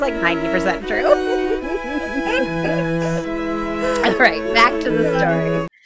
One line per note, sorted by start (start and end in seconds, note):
0.00 0.81 C#4
0.00 0.81 E4
0.00 0.81 A#4
0.00 0.82 E5
0.81 1.61 D#4
0.81 1.62 F#4
0.81 4.45 B4
0.81 1.61 F#5
1.61 2.42 E4
1.61 5.67 E4
1.61 3.23 G#5
2.47 3.24 E3
3.23 4.05 G#3
3.23 4.03 E5
4.03 4.87 A3
4.03 4.84 C#5
4.45 5.26 A4
4.88 5.68 E3
4.88 5.28 B4
5.26 5.67 G#4
5.26 5.68 C#5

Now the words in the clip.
like 90% true. All right, back to Oh, the story.